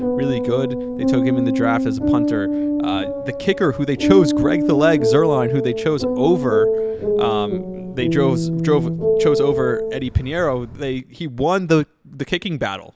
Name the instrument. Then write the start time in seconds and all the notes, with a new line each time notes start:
tuba
0.00 B3
1.00 C4
2.00 D4
2.97 C#4
3.99 D4
4.98 A3
6.00 B3
6.48 A3
7.01 G#3
7.49 F#3
7.99 E3
9.00 A3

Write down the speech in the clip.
really good. They took him in the draft as a punter. Uh, the kicker who they chose, Greg the Leg Zuerlein, who they chose over. Um, they drove drove chose over Eddie Piñeiro. They he won the the kicking battle.